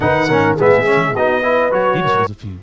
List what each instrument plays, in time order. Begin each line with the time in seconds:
0.00 tuba D#3, trombone D#4, horn B4, trumpet F#5
0.27 trombone C#4, horn A#4
0.55 tuba G#3, trombone B3, horn G#4, trumpet E5
0.85 trombone C#4
1.13 tuba B3, trombone D#4, horn F#4, trumpet D#5
1.41 trombone E4, horn B4
1.71 tuba F#3, trombone F#4, trumpet C#5
2.04 horn A#4